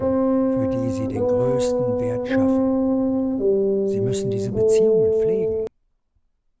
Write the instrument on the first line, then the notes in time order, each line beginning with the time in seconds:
tuba
0.00 C4
1.15 B3
2.28 C4
3.39 G3
4.54 A3